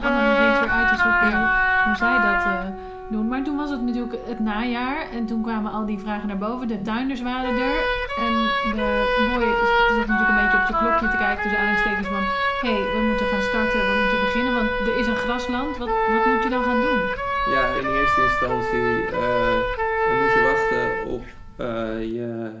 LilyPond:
\new Staff \with { instrumentName = "oboe" } { \time 4/4 \tempo 4 = 91 cis'4 fis'8 f'8 fis'4 f'4 | fis'1~ | fis'2.~ fis'16 b'8.~ | b'16 cis''4 b'4 ais'4 fis'8.~ |
fis'16 e'8 fis'8 gis'4 cis''4 b'8.~ | b'1 | a'4 b'4 cis''4 d''4 | a'4 b'4 a'2 | }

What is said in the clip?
andere reeks weer uit te zoeken. Ja. Hoe, hoe zij dat eh, doen. Maar toen was het natuurlijk het najaar. En toen kwamen al die vragen naar boven. De tuinders waren er. En de boy zat natuurlijk een beetje op zijn klokje te kijken. Dus aanhalingstekens van... Hé, hey, we moeten gaan starten. We moeten beginnen. Want er is een grasland. Wat, wat moet je dan gaan doen? Ja, in eerste instantie eh, moet je wachten op eh, je